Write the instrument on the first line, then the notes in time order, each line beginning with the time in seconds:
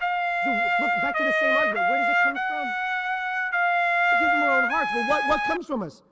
trumpet
0.00 F5
1.14 D#5
1.74 F5
2.34 F#5
3.52 F5
4.69 G#5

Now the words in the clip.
So look back to the same argument. Where does it come from? It comes from our own hearts. Well, what, what comes from us?